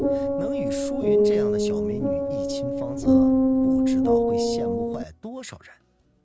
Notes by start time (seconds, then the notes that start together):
0.00 C#4
1.01 G#3
2.00 C#4
3.05 C4
4.04 A#3